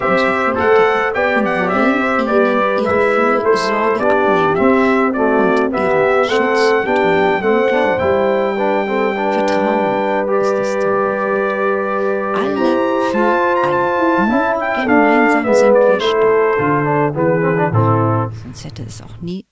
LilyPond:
<<
  \new Staff \with { instrumentName = "trumpet" } { \time 4/4 \tempo 4 = 105 e''4 fis''4 g''8 fis''8 e''4 | d''4 e''4 c''4 d''4 | e''4 d''4 e''4 fis''4 | g''4 fis''4 g''2~ |
g''2 d''2~ | d''2 ais''4 a''8. ais''16 | a''4. g''8 f''4 e''8 d''8 | c''2 b'4 a'4 | }
  \new Staff \with { instrumentName = "horn" } { \time 4/4 c''2 d''4. c''8 | b'2 a'4 g'4~ | g'4 fis'4 g'4 a'4 | g'4 c''2 b'8 a'8 |
b'1~ | b'2 c''2~ | c''4 e''4 a'4 b'4 | a'2 gis'4 e'4 | }
  \new Staff \with { instrumentName = "trombone" } { \time 4/4 g'4 a'4 g'2~ | g'4 e'2 d'4 | c'4 a4 b4 c'4 | d'4 c'8 d'8 e'4 d'8 c'8 |
d'2 g'2~ | g'2. f'4~ | f'4 e'4 d'4 b4 | e'4 f'8 d'8 b8 c'16 d'16 c'4 | }
  \new Staff \with { instrumentName = "tuba" } { \time 4/4 c'4 a4 b4 c'4 | g4 gis4 a4 b4 | c'2 b4 a4 | b4 a4 g2~ |
g1~ | g2 e'4 f'4~ | f'8 e'8 cis'4 d'4 gis4 | a4 d4 e4 a,4 | }
>>